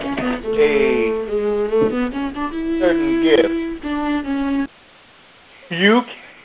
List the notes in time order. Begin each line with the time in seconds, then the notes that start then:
0.01 C#4
0.19 B3
0.43 A3
1.28 G#3
1.69 A3
1.90 B3
2.11 C#4
2.35 D4
2.51 E4
3.83 D4
4.23 C#4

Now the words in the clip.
a certain gift. You